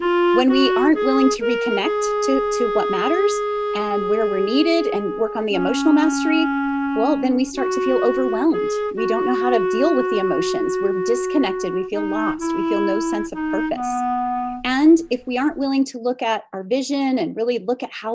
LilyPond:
\new Staff \with { instrumentName = "clarinet" } { \time 4/4 \tempo 4 = 131 f'4 fis'4 gis'4 ais'4 | gis'1~ | gis'1 | cis'1~ |
cis'8 fis'2 gis'4 fis'8~ | fis'1~ | fis'2 dis'4 e'4~ | e'4 dis'4 b2 | }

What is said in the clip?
When we aren't willing to reconnect to, to what matters and where we're needed and work on the emotional mastery, well, then we start to feel overwhelmed. We don't know how to deal with the emotions. We're disconnected. We feel lost. We feel no sense of purpose. And if we aren't willing to look at our vision and really look at how